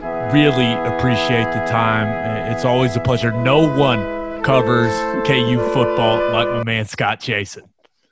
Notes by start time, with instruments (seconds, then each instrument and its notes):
0.00 bassoon E3, clarinet B3, oboe G#4, flute E5
3.29 bassoon G#3, clarinet E4, oboe B4
4.40 bassoon A3, oboe A4, flute C5
5.53 clarinet F4, oboe B4, flute D5
6.10 bassoon G#3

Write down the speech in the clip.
really appreciate the time. It's always a pleasure. No one covers KU football like my man Scott Chasen.